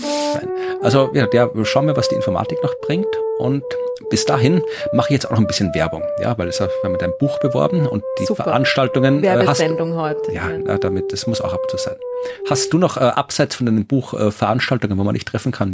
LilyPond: \new Staff \with { instrumentName = "horn" } { \time 4/4 \tempo 4 = 150 d'4 fis'4 g'8 a'8 b'4 | c''2 b'4 a'4~ | a'4 b'4 a'2 | d''4 cis''8 d''8 e''4 d''4 |
c''2 d''4 b'4 | c''4 d''4 c''4 b'4~ | b'4 a'4 g'2 | c''2 b'4 g'4 | }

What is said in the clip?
Nein. Also ja, schauen wir, was die Informatik noch bringt. Und bis dahin mache ich jetzt auch noch ein bisschen Werbung. Ja, weil es wir haben dein Buch beworben und die Super. Veranstaltungen. Werbesendung äh, hast, heute. Ja, ja, damit, das muss auch ab und zu sein. Hast du noch äh, abseits von deinem Buch äh, Veranstaltungen, wo man dich treffen kann,